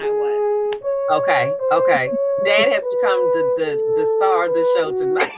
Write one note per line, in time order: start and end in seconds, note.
0.00 0.80 G#4
0.81 1.59 C#5
1.59 1.99 C5
2.03 2.82 C#5
2.82 3.62 B4
3.64 4.44 A4
4.44 4.84 B4
4.84 5.24 F#4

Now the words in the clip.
I was. Okay, okay. Dad has become the the the star of the show tonight.